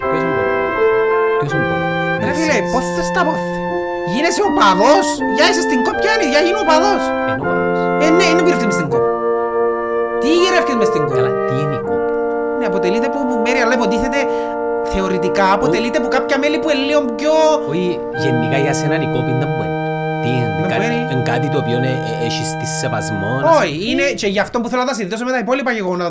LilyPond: <<
  \new Staff \with { instrumentName = "trumpet" } { \time 4/4 \tempo 4 = 81 c''2 g''4 a''4~ | a''2 ais''4 a''4 | g''2 f''2 | d''2. dis''4 |
f''1~ | f''1~ | f''8 g''2.~ g''8~ | g''1 | }
  \new Staff \with { instrumentName = "horn" } { \time 4/4 g'4 a'4 c''2~ | c''2 d''4 a'4 | d''4 c''4 a'2 | f'2 ais'2~ |
ais'1~ | ais'1~ | ais'1~ | ais'1 | }
  \new Staff \with { instrumentName = "trombone" } { \time 4/4 e'4. f'8 g'4 f'4~ | f'1~ | f'4 e'4 c'2 | ais2 f'4 g'4 |
d'1~ | d'1~ | d'8 dis'2.~ dis'8~ | dis'1 | }
  \new Staff \with { instrumentName = "tuba" } { \time 4/4 c'8 b8 a4 e4 f4~ | f4 f'4 d'4 c'4 | ais4 c'4 f2 | ais2~ ais8 a8 g4 |
ais1~ | ais1~ | ais8 dis2.~ dis8~ | dis1 | }
>>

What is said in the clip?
Ποιος είναι πόνο... Ποιος είναι πόνο... Ρε φίλε, πώς θες τα πόθε. Γίνεσαι ο παδός, για είσαι στην κόπ, ποια είναι, για γίνω ο παδός. Ενώ παδός. Ε, ναι, είναι που ήρθες μες στην κόπ. Τι γυρεύκες μες στην κόπ. Καλά, τι είναι η κόπ. Ναι, αποτελείται που μέρη, αλλά υποτίθεται θεωρητικά, αποτελείται που κάποια μέλη που είναι λίγο πιο... Όχι, γενικά για σένα η κόπη ήταν που είναι. Τι είναι, Να κα- που είναι. είναι κάτι το οποίο ε, ε, έχεις τη σεβασμό. να Όχι, είναι και γι' αυτό που θέλω να τα συνδέσω με τα υπόλοιπα γεγονότα